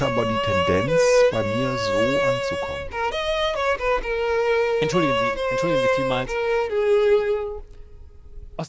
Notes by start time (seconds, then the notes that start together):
0.00 C#5
0.88 B4
1.31 C#5
2.91 A#4
3.11 D#5
3.55 C#5
3.78 B4
4.02 A#4
4.91 C#5
5.35 C5
6.27 A#4
6.69 G#4